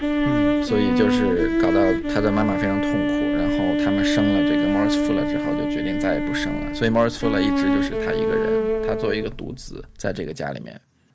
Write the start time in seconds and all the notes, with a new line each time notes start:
0.00 D4
0.67 B3
1.37 E4
2.02 D4
7.21 C#4
7.91 A3